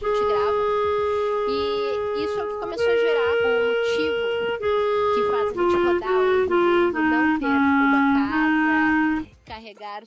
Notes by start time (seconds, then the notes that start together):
0.01 G#4
2.76 A#4
4.59 G#4
5.54 F4
6.03 F#4
6.47 F4
6.92 D#4
7.39 C#4
8.28 D#4